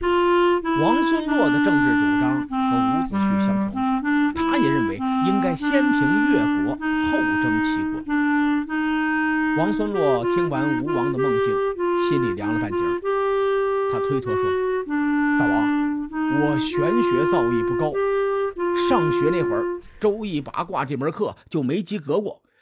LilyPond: \new Staff \with { instrumentName = "clarinet" } { \time 4/4 \tempo 4 = 97 f'4 e'4 d'2 | c'4 g4 c'8 d'8 e'4 | c'4 d'2 dis'4~ | dis'4 d'4 dis'2 |
g'8 f'8 dis'8 f'8 g'4 f'4 | dis'8 f'8 g'2 fis'4 | d'2 dis'4 f'4~ | f'4 g'4 f'2 | }